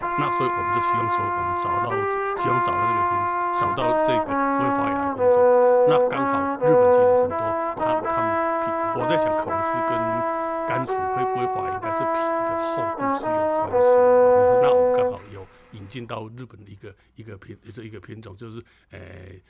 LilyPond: \new Staff \with { instrumentName = "trombone" } { \time 4/4 \tempo 4 = 127 f'1 | g'4 f'2. | dis'4 cis'2 b4~ | b4 cis'4 b4. e'8~ |
e'8 dis'8 e'2 dis'4 | e'2. fis'4~ | fis'4 e'2~ e'8 cis'8 | dis'4 b2. | }